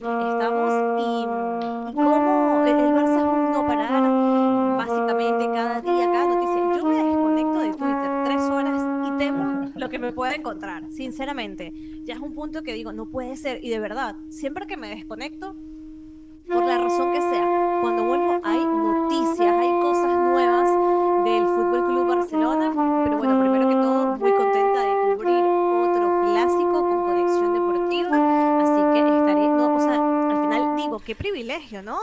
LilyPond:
\new Staff \with { instrumentName = "saxophone" } { \time 4/4 \tempo 4 = 62 ais2 d'2 | c'4 ais4 f'4 dis'4 | cis'2 dis'2~ | dis'1~ |
dis'4 f'2 e'4 | f'2. dis'8 d'8 | c'4 g'4 f'2~ | f'4 d'2. | }